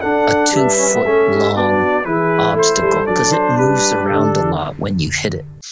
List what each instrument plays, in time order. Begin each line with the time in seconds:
0.00 trombone D4, tuba D4, horn A4, trumpet F#5
0.51 tuba G3, horn B4, trumpet E5
0.77 trombone C#4
0.92 trombone B3
1.03 tuba A3, trombone C#4, horn A4
1.28 horn G4
1.53 tuba B3, trombone D4, horn F#4, trumpet D5
2.04 tuba E3, trombone E4, horn G#4, trumpet B4
2.52 tuba A3, horn A4, trumpet C5
2.81 tuba G3
3.06 tuba F#3, trombone D4, trumpet D5
3.32 trumpet C5
3.56 tuba G3, horn G4, trumpet B4
4.05 tuba D3, trumpet A4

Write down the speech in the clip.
a two foot long obstacle because it moves around a lot when you hit it.